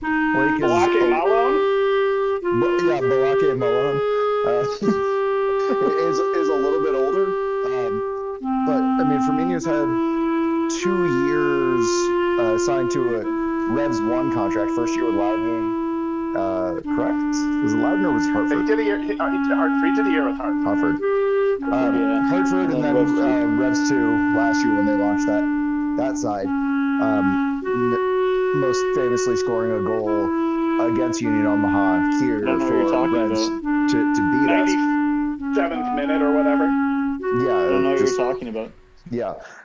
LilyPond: \new Staff \with { instrumentName = "clarinet" } { \time 4/4 \tempo 4 = 50 dis'8 f'8 g'4 f'8 g'8 gis'4 | g'2. c'4 | e'4 f'2 e'4~ | e'2 d'2 |
cis'4 d'8 g'8 cis'4 d'4~ | d'2 cis'4 fis'4~ | fis'4 e'4 d'4 e'4 | d'4. cis'16 b16 cis'4 fis'4 | }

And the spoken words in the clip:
Blake is Balake Malone. yeah, Balake Malone uh, is is a little bit older. Um, but I mean, Firmino's had two years uh, signed to a Revs one contract. First year with Loudoun, uh, correct? Was it Loudoun or was it Hartford? He did a year. He, uh, Hartford. He did a year with Hartford. Hartford. Um, yeah. Hartford and, and then, Revs, uh, Revs two last year when they launched that that side. Um, n- most famously scoring a goal against Union Omaha here for Revs to, to beat 90, us. Seventh minute or whatever. Yeah, I don't know just, what you're talking about. Yeah,